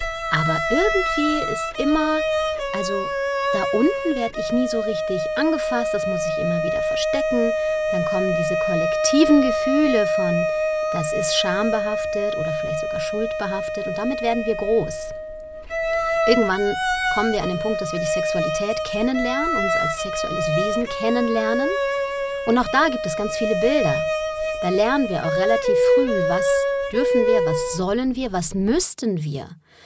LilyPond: \new Staff \with { instrumentName = "violin" } { \time 4/4 \tempo 4 = 69 e''2 dis''4 cis''4~ | cis''4 dis''2.~ | dis''1~ | dis''1~ |
dis''2 e''4 fis''4 | dis''2 e''4 dis''4 | cis''2 dis''2~ | dis''4 cis''8 b'8 cis''4 b'4 | }